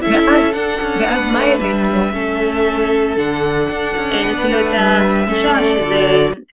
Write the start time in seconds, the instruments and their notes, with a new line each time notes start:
0.00 cello C#4, viola E4, violin A4 E5
0.52 viola D4, cello D4, violin F#5
0.81 cello C#4
1.07 cello B3, violin B4
1.33 cello A3
1.60 cello G3, violin E5
2.12 cello A3, viola C#4, violin A4
3.16 cello D3, viola D4, violin F#5
3.69 cello D4
3.96 cello C#4
4.22 cello B3, violin B4
4.51 cello A3
4.76 cello G3, violin E5
5.26 cello A3, viola C#4, violin A4
5.54 violin D5
5.79 cello D3, viola F#4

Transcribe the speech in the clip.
ואז, ואז מה העלית לו? העליתי לו את התחושה שזה